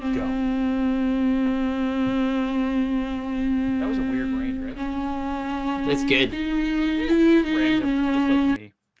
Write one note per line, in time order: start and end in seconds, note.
0.00 4.75 C4
4.75 6.27 C#4
6.32 7.07 D#4
7.07 7.44 E4
7.44 7.81 D#4
7.81 8.56 C#4